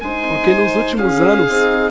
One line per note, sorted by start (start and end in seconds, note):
0.00 0.97 G#3
0.00 0.97 D#4
0.00 0.97 C5
0.00 0.95 G#5
0.97 1.44 C#4
0.97 1.90 G#4
0.97 1.90 F5
1.46 1.90 C4
1.46 1.90 D#4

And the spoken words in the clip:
Porque nos últimos anos,